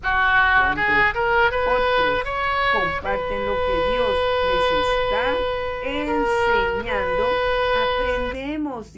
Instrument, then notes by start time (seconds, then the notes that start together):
oboe
0.03 F#4
0.76 G#4
1.14 A#4
1.51 B4
2.24 C#5
3.04 B4
6.06 A#4
6.87 B4